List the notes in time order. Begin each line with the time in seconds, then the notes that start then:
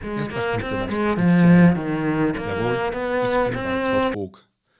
0.02 G#3
0.30 A#3
0.61 C4
0.89 G#3
1.16 F3
1.75 D#3
2.37 A#3
2.92 B3
3.54 C4